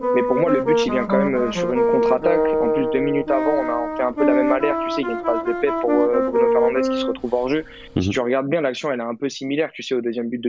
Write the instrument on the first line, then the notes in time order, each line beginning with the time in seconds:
bassoon
0.00 B3
0.45 C4
0.64 A#3
0.87 G#3
1.07 G3
1.33 G#3
1.54 F3
1.73 A#3
2.21 D#3
3.25 D#4
4.16 D4
4.59 E4
5.01 F4
5.23 E4
5.44 F4
5.65 E4
5.86 D4
6.12 C4
6.31 A#3
6.73 C4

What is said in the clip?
Mais pour moi, le but, il vient quand même euh, sur une contre-attaque. En plus, deux minutes avant, on a fait un peu la même alerte. Tu sais, il y a une passe de paix pour euh, Bruno Fernandez qui se retrouve hors jeu. Si mhm. tu regardes bien, l'action, elle est un peu similaire, tu sais, au deuxième but de